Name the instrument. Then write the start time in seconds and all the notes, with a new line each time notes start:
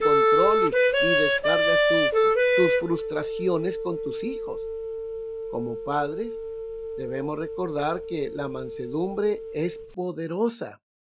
clarinet
0.00 A4
0.72 B4
0.93 C#5
1.43 D5
2.12 A4
2.36 B4
2.82 A4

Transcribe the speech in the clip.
control y, y descargas tus frustraciones con tus hijos. Como padres, debemos recordar que la mansedumbre es poderosa.